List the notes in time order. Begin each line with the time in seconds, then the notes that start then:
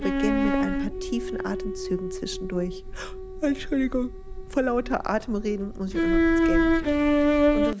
0.00 C#4
0.88 F#4
5.95 E4
6.85 D4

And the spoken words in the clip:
beginnen mit ein paar tiefen Atemzügen zwischendurch. Entschuldigung, vor lauter Atemreden muss ich einmal kurz gehen. Und du